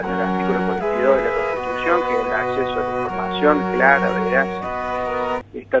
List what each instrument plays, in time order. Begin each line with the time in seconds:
0.00 cello F#3, trombone C#4, violin A#4, flute F#5
0.79 cello G#3, trombone G#4, violin B4, flute E5
1.20 cello A#3
1.55 cello B3, trombone F#4, flute D#5
2.32 cello B2
3.08 cello F#3, violin A#4, flute C#5
4.61 cello B3, violin B4, flute D#5
5.05 violin A#4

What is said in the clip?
en el artículo 42 de la Constitución, que es el acceso a la información clara, veraz. Está